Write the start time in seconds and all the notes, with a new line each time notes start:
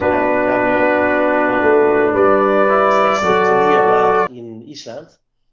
0.00 B3 D4 F#4 B4
1.61 A3
2.12 G3 B4 D5
2.68 E4
3.22 F#3 F#4 A4